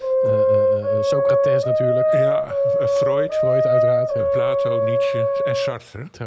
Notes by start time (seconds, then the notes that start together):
0.00 C5
0.81 C#5
1.63 D#5
2.47 C#5
3.29 D#5
4.08 C#5